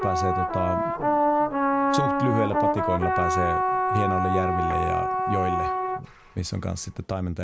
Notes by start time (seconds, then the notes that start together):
0.00 F#4
0.49 E4
1.01 D4
1.50 C#4
2.53 D4
2.75 E4
3.00 F#4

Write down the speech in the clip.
pääsee tota, suht lyhyellä patikoinnilla pääsee hienoille järville ja joille, missä on myös sitten taimenta